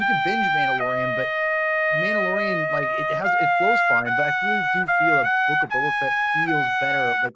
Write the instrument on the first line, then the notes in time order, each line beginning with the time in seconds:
trumpet
0.00 G5
0.79 D#5
3.23 F5
4.05 F#5
4.86 F5
5.24 F#5
5.69 G#5
6.46 F#5